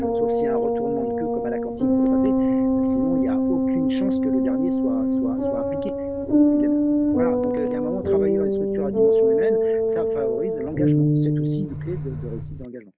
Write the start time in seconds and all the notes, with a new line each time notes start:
0.00 A#3
1.80 C4
5.37 C#4
6.29 D4
7.14 B3
8.04 G3
8.92 A3
10.76 D3